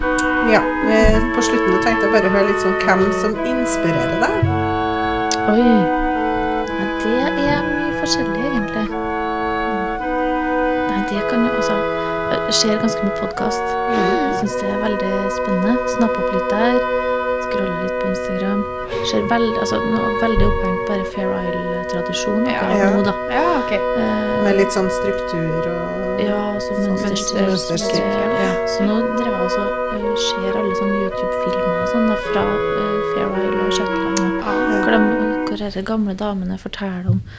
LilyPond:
<<
  \new Staff \with { instrumentName = "flute" } { \time 4/4 \tempo 4 = 54 b'4 cis''4 dis''4 e''4 | fis''2 gis''2 | fis''2 e''2 | fis''4 dis''2.~ |
dis''4 cis''2 dis''4~ | dis''1~ | dis''4 e''4 dis''4 cis''4 | dis''4 cis''2 b'4 | }
  \new Staff \with { instrumentName = "oboe" } { \time 4/4 fis'8 gis'8 a'2 b'4 | cis''4 b'2~ b'8 cis''16 dis''16 | cis''4 b'2. | cis''4 b'2.~ |
b'4 cis''2 b'4~ | b'1~ | b'4 cis''4 b'4 ais'8 cis''8 | b'2 ais'4 fis'4 | }
  \new Staff \with { instrumentName = "clarinet" } { \time 4/4 dis'4 e'4 fis'4 e'4~ | e'4 dis'4 e'2~ | e'4 dis'4 gis'2 | fis'1~ |
fis'1~ | fis'1~ | fis'1~ | fis'4 gis'4 fis'8 e'8 dis'4 | }
  \new Staff \with { instrumentName = "bassoon" } { \time 4/4 b4 a4 gis8 fis8 gis4 | a4 b8 a8 gis8 fis8 e4 | a4 b4 e2 | ais4 b2.~ |
b4 ais2 b4~ | b1~ | b4 ais4 b4 ais4 | b4 e4 fis4 b,4 | }
>>